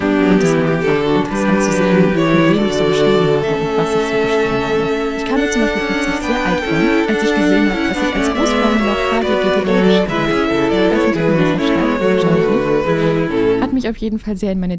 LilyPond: <<
  \new Staff \with { instrumentName = "violin" } { \time 4/4 \tempo 4 = 140 g'2 a'4 b'4~ | b'4 cis''4 d''2 | e''1~ | e''8 fis''2 g''4.~ |
g''8 fis''2. e''8~ | e''4. d''4 cis''8 d''8 e''8~ | e''4 d''8 cis''8 b'4 cis''4~ | cis''4 b'2 a'4 | }
  \new Staff \with { instrumentName = "violin" } { \time 4/4 d'4 e'8 g'4 fis'8 g'4~ | g'2 a'2~ | a'1~ | a'2~ a'8 b'4 a'8~ |
a'2~ a'8 d''4.~ | d''8 cis''4 b'4 a'4 b'8 | gis'8 a'4. gis'8 fis'8 e'4 | fis'2 e'2 | }
  \new Staff \with { instrumentName = "viola" } { \time 4/4 b2 d'2~ | d'4 e'4 fis'2 | cis'1~ | cis'8 d'2. e'8~ |
e'8 d'4. e'8 d'8 cis'8 b8~ | b8 fis'2. e'8~ | e'2~ e'8 d'8 cis'8 b8 | a2 gis4 cis'4 | }
  \new Staff \with { instrumentName = "cello" } { \time 4/4 g8 fis8 e4 d4 g4 | fis4 e4 d2 | a1~ | a8 d'4 cis'4 b4 cis'8~ |
cis'8 d'4. cis'8 b8 a8 gis8~ | gis8 ais4 b4 fis4 gis8 | cis'8 cis8 fis8 b8 e4 a8 gis8 | fis8 e8 d4 e4 a,4 | }
>>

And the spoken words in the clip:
und es war einfach interessant zu sehen, mit wem ich so geschrieben habe und was ich so geschrieben habe. Ich kam mir zum Beispiel plötzlich sehr alt vor, als ich gesehen habe, dass ich als Grußformel noch HDGDL geschrieben habe. Ich weiß nicht, ob man das noch schreibt, wahrscheinlich nicht. Hat mich auf jeden Fall sehr in meine